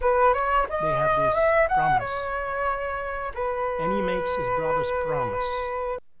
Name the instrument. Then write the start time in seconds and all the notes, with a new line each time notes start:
flute
0.01 B4
0.33 C#5
0.68 D#5
1.34 E5
1.68 F#5
1.99 C#5
3.34 B4